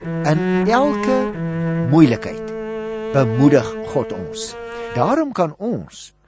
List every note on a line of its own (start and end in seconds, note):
0.03 0.33 E3
0.33 0.66 F#3
0.66 1.33 G#3
1.34 2.00 E3
2.00 4.48 A3
4.48 5.15 A#3